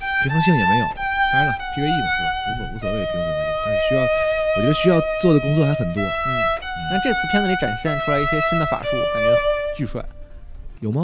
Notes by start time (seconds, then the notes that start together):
0.00 G5
0.29 A5
0.96 G5
1.58 F#5
2.81 D#5
5.95 E5
6.61 F#5
7.85 E5
8.83 D5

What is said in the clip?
平衡性也没有。当然了，PVE 嘛，是吧？无所无所谓平不平衡性，但是需要，我觉得需要做的工作还很多。嗯嗯，那这次片子里展现出来一些新的法术，感觉巨帅。有吗？